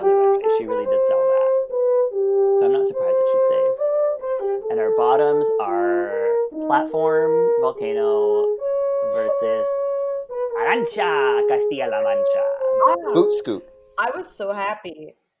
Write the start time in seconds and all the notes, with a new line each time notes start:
0.01 G4
0.42 A4
0.67 B4
0.85 C5
1.70 B4
2.11 G4
2.93 C5
3.77 D5
4.19 C5
4.39 G4
4.61 A4
5.66 F4
6.08 A#4
6.51 D#4
6.90 A#4
7.75 G#4
8.58 C#5
10.29 B4
10.50 A#4
10.92 G#4
11.76 C#5
12.58 C5
13.02 G#4